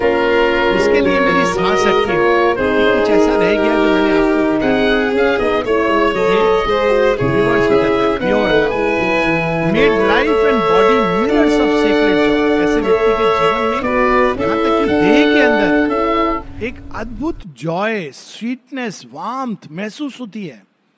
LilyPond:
<<
  \new Staff \with { instrumentName = "oboe" } { \time 4/4 \tempo 4 = 117 ais'2 cis''4 dis''4 | cis''4 c''4 ais'2~ | ais'4 fis''4 f''8 dis''8 cis''4 | dis''2 cis''4 e''4 |
fis''4 gis''2 cis''4 | e''2 fis''2~ | fis''4 e''2 d''4 | e''4 fis''2 e''4 | }
  \new Staff \with { instrumentName = "violin" } { \time 4/4 f'2 ais'2~ | ais'4 gis'2 g'4~ | g'4 gis'2 cis''4~ | cis''4 c''4 gis'2 |
b'2. a'8 b'8 | cis''2 d''2~ | d''4 cis''2 b'4 | a'1 | }
  \new Staff \with { instrumentName = "horn" } { \time 4/4 cis'2. fis'4 | f'4 dis'2.~ | dis'2 cis'8 dis'8 e'4 | a'4 gis'8 fis'8 e'2 |
dis'4 e'2. | a'1~ | a'2. fis'4 | e'4 d'2 e'4 | }
  \new Staff \with { instrumentName = "tuba" } { \time 4/4 ais4. gis8 fis8 f8 fis8 gis8 | ais4 c'8 cis'8 dis'2~ | dis'4 c'4 cis'8 b8 a8 gis8 | fis4 gis4 cis4 cis'4 |
b8 a8 gis8 fis8 e4 a4~ | a2 d'2~ | d'4 a2 b4 | cis'4 d'2 cis'4 | }
>>